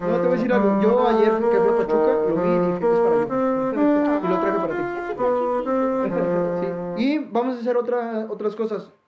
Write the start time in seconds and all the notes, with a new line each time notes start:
0.00 F3
0.50 G3
0.96 A3
1.40 A#3
1.86 D#3
2.34 F3
2.80 A#3
3.28 C4
3.74 D4
4.21 E4
4.68 F4
5.16 B3
5.64 C4
6.09 F3